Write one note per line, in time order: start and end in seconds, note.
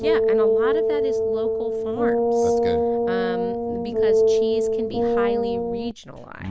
0.00 1.95 A3
1.95 3.92 A#3
3.92 4.90 A3
4.93 5.91 A#3